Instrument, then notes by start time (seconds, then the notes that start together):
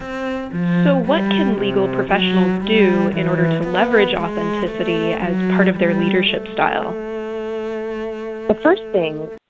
cello
0.00 C4
0.52 F3
1.06 G3
1.56 C3
2.09 F#3
2.60 G3
3.13 E3
3.63 B3
4.18 G#3
4.67 A3
5.22 F#3
5.75 G3
6.27 A3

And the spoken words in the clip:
So, what can legal professionals do in order to leverage authenticity as part of their leadership style? The first thing